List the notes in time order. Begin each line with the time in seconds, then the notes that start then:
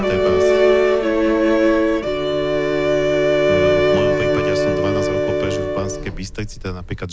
0.00 A3 F#4 A4 D5
1.02 E4 C#5
2.02 D3 F#4 D5